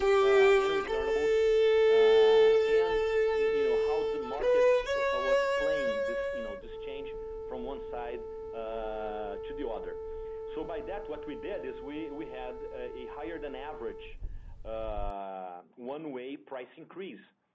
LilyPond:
\new Staff \with { instrumentName = "violin" } { \time 4/4 \tempo 4 = 136 g'2 a'2~ | a'1~ | a'2 b'4 cis''4~ | cis''2. a'4~ |
a'1~ | a'1~ | a'1~ | a'1 | }